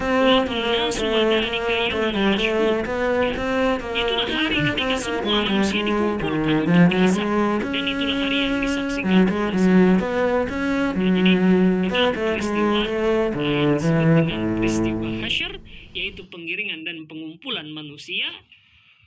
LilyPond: \new Staff \with { instrumentName = "cello" } { \time 4/4 \tempo 4 = 126 c'4 ais4 a4 ais4 | a8 g8 a4 b4 c'4 | ais4 dis'8 d'8 c'8 ais8 gis8 g8 | gis4 dis4 f8 fis8 gis4 |
cis'2. fis8 gis8 | fis4 b4 cis'4 fis4~ | fis4 b8 a8 gis4 a4 | d4 e4 a,2 | }